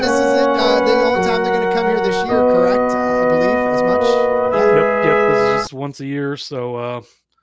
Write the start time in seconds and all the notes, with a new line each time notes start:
0.00 A#3 C#4 C#5 F#5
0.58 B4
1.13 F#3 F#4 A#4
2.28 B3 B4 D#5
3.97 A#3
4.50 G#3 G#4 E5